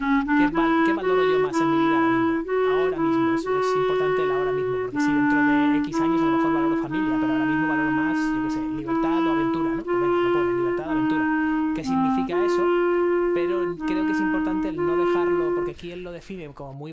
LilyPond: \new Staff \with { instrumentName = "clarinet" } { \time 4/4 \tempo 4 = 122 cis'8 d'8 e'4 fis'4 e'4~ | e'4 fis'4 e'4 fis'4~ | fis'2 d'2 | e'2 dis'2~ |
dis'2 e'2 | f'2 dis'2 | c'4 f'2. | dis'2 f'2 | }